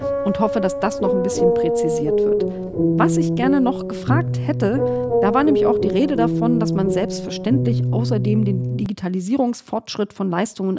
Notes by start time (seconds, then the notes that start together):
0.00 C#4
1.02 B3
1.37 A#3
2.05 G#3
2.38 F#3
2.75 E3
3.40 F#3
4.06 B2
4.77 B3
5.10 A#3
5.45 G#3
5.80 F#3
6.14 E3
6.84 F#3
7.49 B2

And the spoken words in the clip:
und hoffe, dass das noch ein bisschen präzisiert wird. Was ich gerne noch gefragt hätte, da war nämlich auch die Rede davon, dass man selbstverständlich außerdem den Digitalisierungsfortschritt von Leistungen